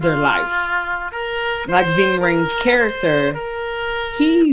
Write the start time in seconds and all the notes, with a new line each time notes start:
0.01 F4
1.11 A#4
1.68 C5
2.20 A#4
2.79 C5
3.33 A#4